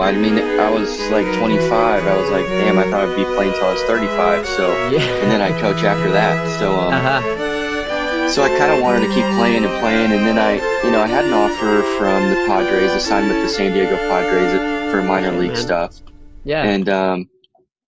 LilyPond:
<<
  \new Staff \with { instrumentName = "violin" } { \time 4/4 \tempo 4 = 122 gis'2 b'2 | cis''2 dis''2 | e''4 fis''8 e''8 dis''4 e''4~ | e''2. fis''4 |
g''4 a''4 ais''4.~ ais''16 g''16~ | g''4. a''4 ais''4.~ | ais''8 a''4 g''4 a''4 f''8~ | f''1 | }
  \new Staff \with { instrumentName = "violin" } { \time 4/4 dis'2 gis'8 ais'8 b'4~ | b'4 ais'4 b'2~ | b'4 cis''4 b'2~ | b'2 cis''4 d''4~ |
d''4 c''4 b'8 c''8 d''8 dis''8 | f''8 dis''8 d''8 c''4 d''4 c''8~ | c''4. d''4 a'4.~ | a'1 | }
  \new Staff \with { instrumentName = "viola" } { \time 4/4 b2 dis'4 fis'4 | gis'4 fis'2. | gis'4 fis'2 gis'4~ | gis'2 a'2 |
d'8 e'8 fis'4 g'2 | c''4 ais'8 a'8 g'8 f'4 g'8~ | g'8 f'2 e'4 d'8~ | d'1 | }
  \new Staff \with { instrumentName = "cello" } { \time 4/4 gis8 ais8 b8 ais8 gis8 fis8 e8 dis8 | e8 cis8 fis4 b4 ais4 | gis4 ais4 b4 e4~ | e2 a4 d'4 |
b4 a4 g4. c'8 | d'8 c'4 f'8 dis'8 d'4 e'8~ | e'8 f'4 b4 cis'4 d'8~ | d'1 | }
>>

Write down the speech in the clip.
I mean, I was like 25. I was like, damn, I thought I'd be playing until I was 35. So, Yeah. and then I coach after that. So, um, uh huh. so I kind of wanted to keep playing and playing. And then I, you know, I had an offer from the Padres to sign with the San Diego Padres for minor Shit, league man. stuff. Yeah. And, um,